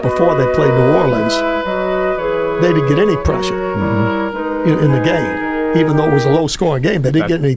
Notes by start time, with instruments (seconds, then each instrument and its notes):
0.00 bassoon B3, clarinet F#4, oboe B4, flute D#5
0.60 bassoon A#3
1.08 bassoon G#3, clarinet E4, flute E5
1.64 bassoon F#3, clarinet F#4, flute D#5
2.17 bassoon E3, clarinet G#4, flute C#5
3.23 bassoon F#3, clarinet F#4, oboe A#4
3.77 bassoon G3, clarinet E4
4.32 bassoon G#3, clarinet D#4, flute B4
4.86 bassoon G#2, oboe G#4
5.39 bassoon D#3, flute A#4
5.91 oboe G4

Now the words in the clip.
before they played New Orleans, they didn't get any pressure mm-hmm. in, in the game even though it was a low scoring game. They didn't that, get any